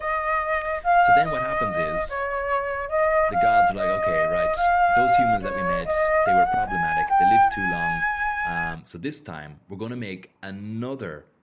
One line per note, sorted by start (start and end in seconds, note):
0.00 0.82 D#5
0.83 1.24 F5
1.24 2.07 D#5
2.09 2.89 C#5
2.89 3.30 D#5
3.32 3.73 F5
3.75 4.56 D#5
4.56 5.39 F5
5.42 5.83 C#5
5.85 6.25 D#5
6.25 6.45 F5
6.45 6.66 F#5
6.66 7.08 G#5
7.09 7.49 G5
7.49 8.74 G#5